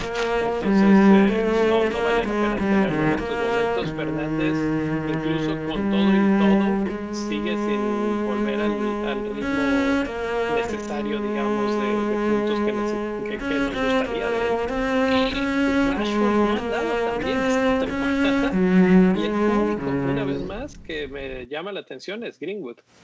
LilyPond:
\new Staff \with { instrumentName = "cello" } { \time 4/4 \tempo 4 = 94 ais4 g4 a4 ais8 gis8 | g8 dis8 ais4 dis2~ | dis4 g4.~ g16 gis4~ gis16~ | gis2~ gis8. cis'4 ais16~ |
ais8. gis2.~ gis16~ | gis4 cis'8 c'8 ais4 c'4 | cis'4 gis4 ais4 c'4 | cis'4 fis4 gis4 cis4 | }